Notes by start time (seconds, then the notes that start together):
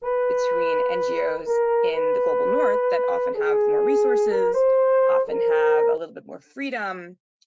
0.02 B4
1.46 A#4
1.93 B4
3.34 G#4
4.31 A#4
4.54 C5
5.28 A#4